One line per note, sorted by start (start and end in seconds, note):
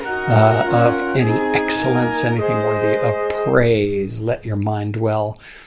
0.00 0.62 D#4
0.00 0.59 F#4
0.00 1.18 A#4
0.00 1.18 F#5
0.59 1.20 C#4
0.59 1.18 F4
1.18 1.79 C4
1.18 2.37 D#4
1.18 1.78 G#4
1.18 2.36 G#5
1.80 2.37 A#3
1.80 2.39 A#4
2.37 3.55 G#3
2.37 3.55 G#4
2.37 3.57 C5
2.37 3.55 D#5